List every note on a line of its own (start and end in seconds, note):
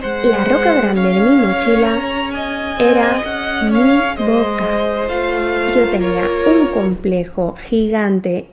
0.00 0.94 G#3
0.00 5.08 G#4
0.00 0.92 C5
0.00 0.95 F#5
0.94 2.76 C#4
0.94 2.34 C#5
0.94 1.84 F5
1.84 2.30 A#5
2.31 3.69 D#5
2.31 3.23 G#5
2.76 3.22 C4
3.24 4.16 C#4
3.24 3.71 F#5
3.69 4.15 C#5
3.69 4.16 F5
4.16 5.08 G#3
4.16 5.98 C5
4.16 5.08 D#5
5.08 5.98 A3
5.08 6.92 F4
5.08 6.00 F5
5.98 6.91 A#3
5.98 6.91 A#4
5.98 6.93 C#5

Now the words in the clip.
La roca grande de mi mochila era mi boca. Yo tenía un complejo gigante,